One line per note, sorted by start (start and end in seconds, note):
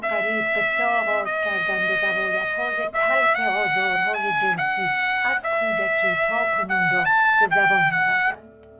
0.02 1.25 E5
1.25 2.92 D#5
2.93 3.34 E5
3.34 4.13 F#5
4.13 4.55 G#5
4.57 5.41 F#5
5.43 6.68 E5
6.68 7.05 F#5
7.05 7.47 A5
7.50 7.91 G5
7.91 8.33 F#5